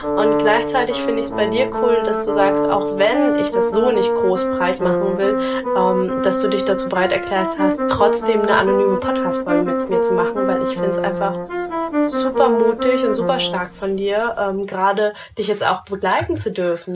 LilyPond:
\new Staff \with { instrumentName = "bassoon" } { \time 4/4 \tempo 4 = 141 d2 cis4 a,4 | a4~ a16 d2 d'8.~ | d'16 ais8 a8 ais4 c'4 f8.~ | f16 c'4 b4 c'4.~ c'16~ |
c'16 f'4 e'8 d'8 c'8 ais8 a8.~ | a16 b4 c'4 d'8 c'8 ais8.~ | ais16 c'4 f4.~ f16 f'8 e'8 | d'8 c'8 ais4 c'4 f4 | }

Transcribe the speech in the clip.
Und gleichzeitig finde ich es bei dir cool, dass du sagst, auch wenn ich das so nicht groß breit machen will, ähm, dass du dich dazu breit erklärst hast, trotzdem trotzdem eine anonyme Podcast-Folge mit mir zu machen, weil ich finde es einfach super mutig und super stark von dir, ähm, gerade dich jetzt auch begleiten zu dürfen.